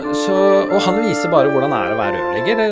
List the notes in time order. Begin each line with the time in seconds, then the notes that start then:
0.00 D4 F4 A4 D5
0.34 G4
0.66 A4 D5 F5
1.32 E4 G4 G5
1.67 C5
2.02 F4 A5
2.37 E4